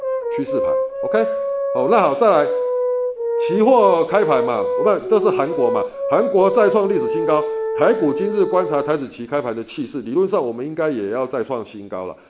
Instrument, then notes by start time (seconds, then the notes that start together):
horn
0.00 C5
0.21 A#4
0.46 C5
0.89 C#5
2.26 B4
3.16 A#4
3.61 B4
4.07 A#4
4.52 B4
5.01 F#4
5.44 B4
5.90 C#5
6.35 B4
6.80 A4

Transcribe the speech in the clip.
趋势盘 OK，好，那好，再来，期货开盘嘛，我们这是韩国嘛，韩国再创历史新高。台股今日观察台子期开盘的气势，理论上我们应该也要再创新高了。